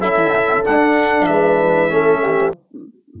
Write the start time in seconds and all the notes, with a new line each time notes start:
0.00 C#4 E4 A4 E5
0.63 D4 F#5
1.25 G#3 B4 E5
1.89 A3 C#4 A4
2.22 G4